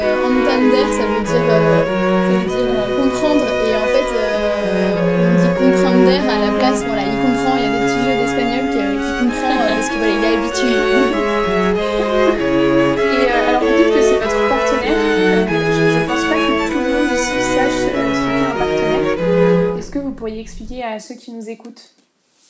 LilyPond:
<<
  \new Staff \with { instrumentName = "violin" } { \time 4/4 \tempo 4 = 97 b'2 cis''2 | dis''1 | cis''2 dis''4 f''4~ | f''2~ f''8 fis''8 gis''4~ |
gis''4 fis''4 e''4 dis''4 | cis''4 e''8 dis''8 cis''8 dis''8 e''4 | fis''4 gis''4 fis''8 gis''16 a''16 fis''4~ | fis''4 e''4 dis''8. cis''16 b'4 | }
  \new Staff \with { instrumentName = "violin" } { \time 4/4 fis'4 gis'8 ais'8 b'4 ais'4 | b'1~ | b'4 ais'4 gis'2~ | gis'1 |
cis''2. c''4 | gis'2 a'4 b'4 | a'4 gis'4 cis''4 b'4~ | b'4. ais'4. gis'4 | }
  \new Staff \with { instrumentName = "viola" } { \time 4/4 dis'2 gis'4 fis'4~ | fis'2. gis'4~ | gis'4 fis'4 c'4 cis'4~ | cis'2. dis'4 |
e'4 fis'4 gis'4. fis'8 | e'4 cis'8 dis'8 e'8 fis'8 gis'8 a'8 | dis'4 e'2. | dis'4 cis'4 fis4 gis4 | }
  \new Staff \with { instrumentName = "cello" } { \time 4/4 b8 ais8 gis4 e4 fis4 | b,2 b8 ais8 gis8 fis8 | f4 fis4 gis4 cis4~ | cis2 cis'4 c'4 |
ais4 a4 gis8 fis8 gis4 | cis4 cis'8 b8 a4 gis8 a8 | gis8 fis8 e4 a4 b4 | b,4 cis4 dis4 f4 | }
>>